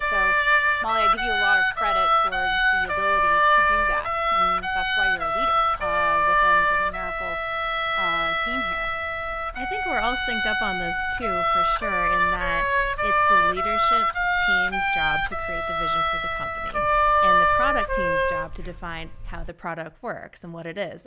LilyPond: \new Staff \with { instrumentName = "oboe" } { \time 4/4 \tempo 4 = 104 d''4. e''8 fis''4 e''4 | fis''4 d''2 e''4 | fis''4 e''4 d''2 | e''1~ |
e''8 fis''2. e''8~ | e''8 d''4 cis''4 d''4 e''8~ | e''8 f''4 g''4 e''4.~ | e''4 d''2 c''4 | }